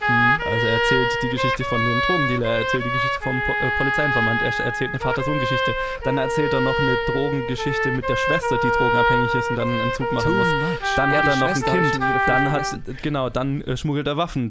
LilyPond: \new Staff \with { instrumentName = "oboe" } { \time 4/4 \tempo 4 = 150 gis'4 ais'2~ ais'8 c''8 | cis''2 c''4 cis''4 | gis'1~ | gis'8 ais'8 c''2 ais'4~ |
ais'2. a'4 | c''4 ais'2. | c''4 ais'2 g'4~ | g'4 a'4 g'2 | }